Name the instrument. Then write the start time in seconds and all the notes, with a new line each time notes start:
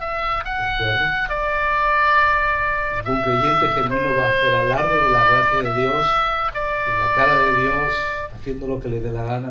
oboe
0.00 E5
0.44 F#5
1.28 D5
3.04 E5
3.89 C5
4.76 D5
5.64 E5
6.54 D5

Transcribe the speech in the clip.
¿De acuerdo? Ningún creyente genuino va a hacer alarde de la gracia de Dios en la cara de Dios, haciendo lo que le dé la gana.